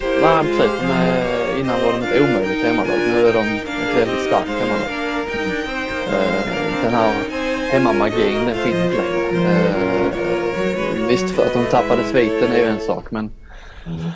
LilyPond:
<<
  \new Staff \with { instrumentName = "violin" } { \time 4/4 \tempo 4 = 148 c''4 f''2. | dis''4 f''4 g''4 gis''4 | g''4 f''4 dis''4 f''4~ | f''4 g''2 f''4~ |
f''4 g''4 gis''2 | dis''4 f''8 dis''8 cis''4 c''4 | ais'4 cis''2. | dis''4 e''4 cis''2 | }
  \new Staff \with { instrumentName = "violin" } { \time 4/4 g'4 c''2 cis''4 | c''4 ais'2.~ | ais'4. gis'8 g'4 c''4 | ais'2 c''2 |
ais'2 c''4. ais'8 | a'8 ais'8 c''4. ais'4 a'8 | f'4 ais'4. b'8 cis''4 | b'2 a'2 | }
  \new Staff \with { instrumentName = "viola" } { \time 4/4 e'4 f'8 g'8 gis'4 g'4~ | g'4 f'4 dis'4 f'4 | dis'4 d'4 dis'2 | d'4 dis'2. |
d'4 dis'2 f'4 | fis'4 f'2~ f'8. dis'16 | cis'4 f'4 fis'2~ | fis'4 e'2. | }
  \new Staff \with { instrumentName = "cello" } { \time 4/4 ais4 gis4 f4 ais4 | c'4 d'4 dis'4 d'4 | dis'4 ais4 c'8 ais8 gis4 | ais4 dis'8 d'8 c'8 ais8 gis4 |
ais8 c'8 cis'4 c'4 cis'4 | c'8 ais8 a8 f8 ais4 f4 | ais,4 ais4 fis8 gis8 ais8 fis8 | b8 a8 gis4 a2 | }
>>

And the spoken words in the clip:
Nej precis, de är, innan var de ett omöjligt hemmalag. Nu är de ett väldigt starkt hemmalag. Mm. Uh, den här hemmamagin den finns inte längre. Uh, visst för att de tappade sviten är ju en sak men Mm.